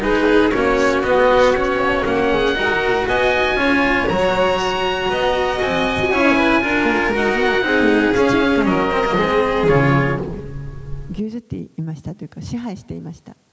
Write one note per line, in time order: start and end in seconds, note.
0.00 0.52 G#3
0.00 0.51 D#4
0.00 0.55 G#4
0.00 0.50 B4
0.50 1.01 A#3
0.50 1.03 C#4
0.50 2.31 F#4
0.50 1.01 C#5
1.01 2.03 B3
1.01 1.54 B3
1.01 1.53 D#5
1.54 2.55 C#4
1.54 2.05 C#5
2.05 2.54 A#3
2.05 3.08 F#5
2.31 2.57 G#4
2.54 3.05 D#4
2.54 3.56 F#4
2.54 3.07 A#4
3.06 3.54 B3
3.06 3.58 D#5
3.06 4.08 G#5
3.54 4.05 C#4
3.54 4.06 F4
3.54 5.10 C#5
4.08 5.09 F#3
4.08 6.11 F#4
4.08 5.60 A#5
5.09 5.60 B3
5.09 6.11 D#5
5.61 6.11 C4
5.61 7.13 G#5
6.11 6.62 C#4
6.11 6.61 E4
6.11 6.37 C#5
6.37 6.62 B4
6.61 7.14 D4
6.61 7.12 F4
6.61 7.64 A#4
7.12 7.63 D#4
7.12 7.61 F#4
7.12 8.13 F#5
7.61 8.14 C4
7.61 8.12 D#4
7.61 8.68 G#4
8.13 8.64 C#4
8.13 8.91 C#4
8.13 8.64 F5
8.64 9.15 F#3
8.64 9.17 A#4
8.64 9.67 D#5
8.91 9.04 C4
9.05 9.17 A#3
9.17 9.68 G#3
9.17 9.67 C4
9.17 10.19 G#4
9.67 10.19 C#3
9.67 10.18 F4
9.67 10.18 C#5